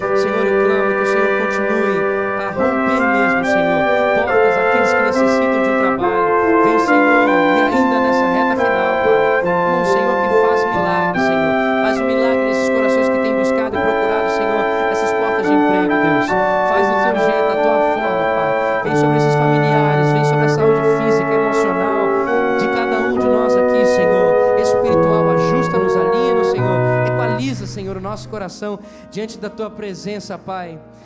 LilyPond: <<
  \new Staff \with { instrumentName = "trumpet" } { \time 4/4 \tempo 4 = 70 d''2. e''8 f''8 | g''4 f''4 e''4 c''4 | f''8 g''8 a''4 g''4 a''4~ | a''4 g''4 e''2 |
g''2 fis''8 g''8 a''4 | g''2 fis''2 | e''2 fis''4 dis''4~ | dis''4 cis''2 b'4 | }
  \new Staff \with { instrumentName = "horn" } { \time 4/4 b'2. c''4 | d''4 c''2 a'4 | b'4 c''2.~ | c''8 d''8 e''4 c''2 |
a'2. d''4~ | d''4 cis''4 a'2~ | a'4. g'8 fis'2 | gis'2 fis'2 | }
  \new Staff \with { instrumentName = "trombone" } { \time 4/4 g'1~ | g'4 a'4 g'4 f'4~ | f'2 e'4 f'4~ | f'4 g'2. |
e'2 d'8 e'8 fis'4 | e'8 d'8 e'4 d'2 | cis'2. b4~ | b2 ais4 dis'4 | }
  \new Staff \with { instrumentName = "tuba" } { \time 4/4 g2. c'4~ | c'8 b8 a8 b8 c'4 f'8 e'8 | d'4 c'4 ais8 a8 f8 g8 | a8 f8 c'2. |
cis'2 d'4 fis8 g8 | a2 d2 | a2 ais4 b4 | gis4 e4 fis4 b,4 | }
>>